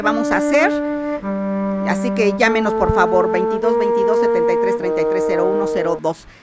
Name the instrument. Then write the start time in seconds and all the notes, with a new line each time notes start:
bassoon
0.01 D4
1.21 G3
2.41 A3
3.61 A#3
4.78 D#3